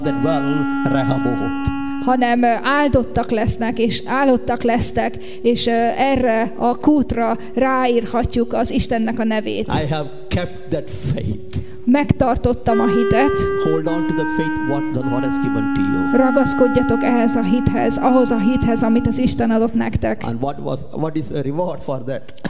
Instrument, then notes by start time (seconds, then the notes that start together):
clarinet
0.00 C#4
2.27 F#4
12.67 G4
13.82 D#4
14.97 C#4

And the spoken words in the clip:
that well, Rehoboth. hanem áldottak lesznek, és áldottak lesztek, és erre a kútra ráírhatjuk az Istennek a nevét. I have kept that faith. Megtartottam a hitet, Hold on to the faith what the Lord has given to you. ragaszkodjatok ehhez a hithez, ahhoz a hithez, amit az Isten adott nektek. And what was what is a reward for that?